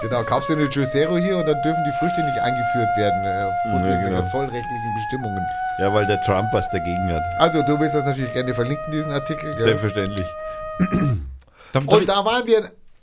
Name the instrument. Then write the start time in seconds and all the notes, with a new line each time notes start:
flute
0.00 C#5
0.78 D#5
1.51 F5
4.09 F#5
4.49 G#5
5.20 F#5
6.68 F5
8.18 D#5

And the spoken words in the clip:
Genau, kaufst du eine Juicero hier und dann dürfen die Früchte nicht eingeführt werden äh, aufgrund Ja, irgendwelcher genau. zollrechtlichen Bestimmungen. Ja, weil der Trump was dagegen hat. Also du willst das natürlich gerne verlinken, diesen Artikel. Selbstverständlich. Darf Und da waren wir